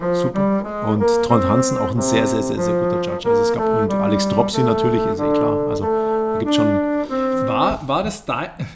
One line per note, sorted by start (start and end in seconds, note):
0.00 0.31 F3
0.33 0.63 G3
0.63 0.95 G#3
0.99 1.28 A#3
1.28 1.92 C4
1.95 2.55 C3
2.55 3.20 F3
3.24 3.56 A#3
3.57 3.87 A3
3.87 4.52 G3
4.52 5.16 A3
5.16 5.81 D3
5.81 6.43 A3
6.43 7.08 D4
7.08 7.73 C4